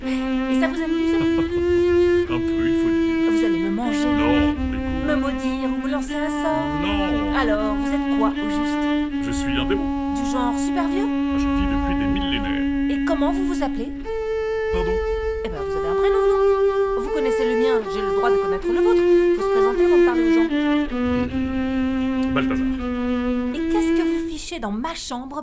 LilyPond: \new Staff \with { instrumentName = "viola" } { \time 4/4 \tempo 4 = 79 c'4 e'4 f'4 e'4~ | e'4 d'4 c'2 | d'2 cis'4 d'4 | cis'1~ |
cis'2~ cis'8 a'4.~ | a'8 g'2 a'4 g'8~ | g'8 f'4 g'8 f'8 e'8 d'8 b8 | c'2 b4 e'4 | }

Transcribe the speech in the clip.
Et ça vous amuse? Un peu, il faut dire. Vous allez me manger Non, écoute. Me maudire ou me lancer un sort? Non. Alors, vous êtes quoi, au juste? Je suis un démon. Du genre super vieux? Ah, Je vis depuis des millénaires. Et comment vous vous appelez? Pardon? Eh ben, vous avez un prénom, non? Vous connaissez le mien, j'ai le droit de connaître le vôtre. Faut se présenter avant de parler aux gens. Balthazar. Et qu'est-ce que vous fichez dans ma chambre,